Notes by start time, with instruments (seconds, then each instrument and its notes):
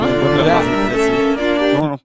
0.00 cello D3, viola D4, violin F4 D5
0.45 cello A3, violin A#4 E5
0.73 cello G3
0.90 cello A3, viola C#4, violin A4
1.14 cello A#3
1.36 viola D4, violin F4 D5
1.59 violin G4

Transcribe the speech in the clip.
¿Dónde encuentran más interés, sí. No, no.